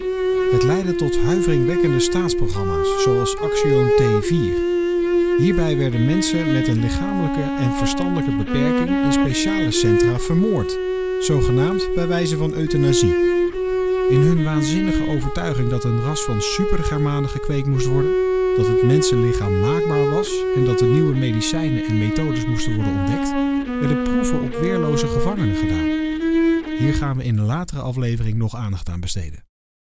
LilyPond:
\new Staff \with { instrumentName = "viola" } { \time 4/4 \tempo 4 = 71 fis'4 f'2 g'4 | gis'4 f'2 dis'4 | cis'2 b8 cis'8 dis'8 f'8 | fis'2. f'4 |
fis'4 dis'4 gis'2~ | gis'4 fis'2 gis'4 | fis'4 dis'2 cis'4 | b4 ais4 dis'4 e'8 dis'8 | }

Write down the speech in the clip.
Het leidde tot huiveringwekkende staatsprogramma's zoals Action T4. Hierbij werden mensen met een lichamelijke en verstandelijke beperking in speciale centra vermoord, zogenaamd bij wijze van euthanasie. In hun waanzinnige overtuiging dat een ras van supergermanen gekweekt moest worden, dat het mensenlichaam maakbaar was en dat er nieuwe medicijnen en methodes moesten worden ontdekt, werden proeven op weerloze gevangenen gedaan. Hier gaan we in een latere aflevering nog aandacht aan besteden.